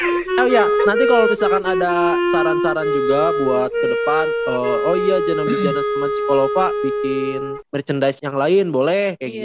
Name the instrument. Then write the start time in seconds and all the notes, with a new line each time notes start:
clarinet
0.01 F4
0.24 F#4
0.46 G#4
0.91 A#4
1.37 G#4
1.62 F#4
1.85 F4
2.78 G#4
3.70 A#4
4.60 G#4